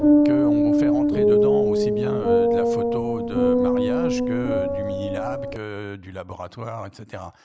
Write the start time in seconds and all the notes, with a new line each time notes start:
0.00 D4
1.12 G#3
2.22 A#3
3.34 B3
4.44 C#4